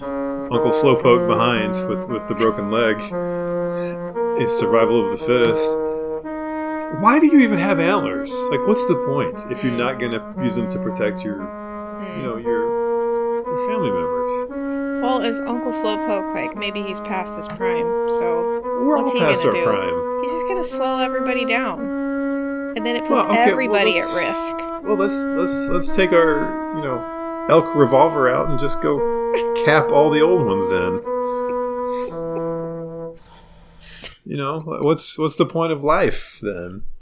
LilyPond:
\new Staff \with { instrumentName = "bassoon" } { \time 4/4 \tempo 4 = 58 cis8 dis8 f8 fis8 gis4 f4 | ais4 dis4 dis'4 cis'4 | b4 gis4 fis4 gis4 | ais4 b4 cis'4 dis'4 |
gis4 ais4 b2 | c'4 cis'4 dis'4 e'4 | cis'4 dis'4 e'2 | ais2 b4 e4 | }